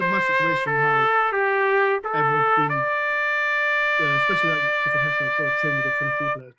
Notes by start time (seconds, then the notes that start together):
0.00 C5
0.66 A4
1.32 G4
2.03 A4
2.69 D5